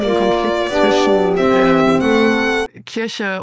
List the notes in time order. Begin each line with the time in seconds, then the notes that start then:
0.00 A#3 F4 A#4 D5
0.69 B3 D4 G4
1.34 C4 E5
2.00 A3 A4 F#5